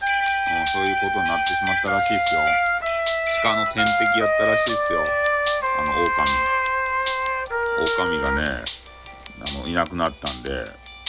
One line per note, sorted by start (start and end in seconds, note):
0.00 1.87 G5
1.87 2.80 F5
2.81 3.75 E5
3.76 4.20 F5
4.20 4.67 D#5
4.68 5.62 D5
5.62 7.49 C5
7.50 8.44 A#4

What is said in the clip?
うん、そういうことになってしまったらしいですよ。鹿の天敵やったらしいですよ。あの、狼。狼がね、あの、いなくなったんで、